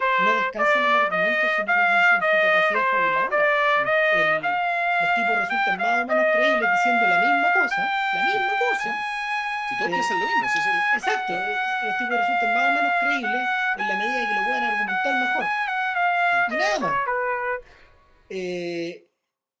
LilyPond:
\new Staff \with { instrumentName = "trumpet" } { \time 4/4 \tempo 4 = 109 c''4 d''4 dis''4 f''4 | dis''4 c''4 d''4 dis''4 | f''2 g''8 f''8 dis''4 | f''2 g''2 |
gis''2 ais''4 gis''4 | fis''2 f''2 | fis''4 gis''2 fis''4 | gis''8 fis''8 f''4 dis''8 cis''8 b'4 | }